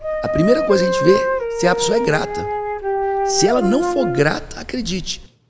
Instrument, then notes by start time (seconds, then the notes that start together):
flute
0.00 D#5
0.69 C5
1.39 A#4
2.09 G#4
2.81 G4
3.56 F4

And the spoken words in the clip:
a primeira coisa que a gente vê se a pessoa é grata. Se ela não for grata, acredite,